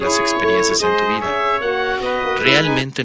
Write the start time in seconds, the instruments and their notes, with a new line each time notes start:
0.00 tuba C#4, saxophone E4, trumpet G#4, oboe C#5
0.38 tuba A3, trumpet C#5
0.78 tuba G#3, saxophone G#4, trumpet C5, oboe D#5
1.19 tuba C#4, trumpet C#5, oboe E5
1.60 tuba A#3, saxophone F#4, oboe F#5
2.00 tuba B3, trumpet B4, oboe D#5
2.24 tuba A#3
2.38 tuba G#3, saxophone E4, oboe E5
2.63 saxophone D#4, oboe G#5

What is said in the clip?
las experiencias en tu vida. Realmente